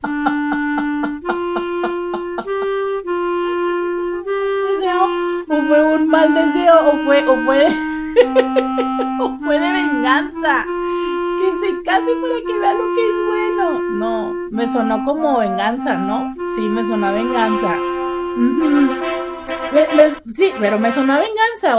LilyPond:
\new Staff \with { instrumentName = "clarinet" } { \time 4/4 \tempo 4 = 99 d'2 f'2 | g'4 f'2 g'4 | f'4 dis'4 d'4 dis'4~ | dis'4. c'2 d'8~ |
d'4 e'8 f'2 e'8~ | e'8 f'2.~ f'8 | c'4 ais4 c'4 f'4~ | f'1 | }